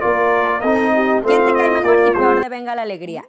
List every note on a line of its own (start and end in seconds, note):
0.00 0.63 A#3
0.00 0.61 F4
0.00 0.61 A#4
0.00 0.60 D5
0.60 1.22 C4
0.60 1.22 D#4
0.60 0.91 A4
0.60 1.21 D#5
0.94 1.24 G4
1.22 1.83 A3
1.22 1.83 C4
1.22 2.43 F4
1.22 1.54 F5
1.54 1.84 D#5
1.83 2.13 A#3
1.83 2.15 A#3
1.83 2.14 D5
2.14 2.43 G#3
2.14 2.43 C4
2.14 2.43 C5